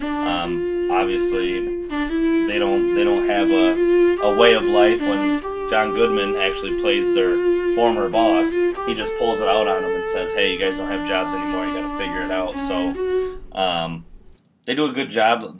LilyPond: \new Staff \with { instrumentName = "viola" } { \time 4/4 \tempo 4 = 144 d'4 f'2.~ | f'8 d'8 e'4 f'2 | e'4 f'4 g'4 f'4 | d'4 g'2. |
f'2.~ f'8 e'8~ | e'8 f'8 g'8 a'2~ a'8~ | a'4. d'2~ d'8~ | d'2 cis'4 fis'4 | }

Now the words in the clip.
um, obviously they don't they don't have a a way of life when John Goodman actually plays their former boss. He just pulls it out on them and says, "Hey, you guys don't have jobs anymore. You got to figure it out." So um, they do a good job.